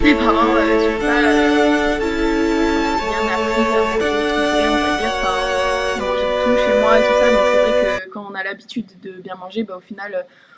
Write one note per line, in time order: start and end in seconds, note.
0.00 1.00 A3
0.00 0.99 E4
0.00 2.98 A4
0.00 1.00 C#5
1.00 2.00 D4
1.00 1.99 D4
1.00 2.00 F#5
1.99 2.99 C#4
1.99 3.01 E4
1.99 4.00 A5
2.98 4.00 A3
2.98 5.01 A4
2.98 3.98 C#5
3.99 4.99 D4
3.99 4.99 D5
3.99 6.00 F#5
4.99 5.99 A#3
4.99 7.99 F#4
4.99 5.99 C#5
5.99 7.99 B3
5.99 7.99 B4
5.99 7.99 D5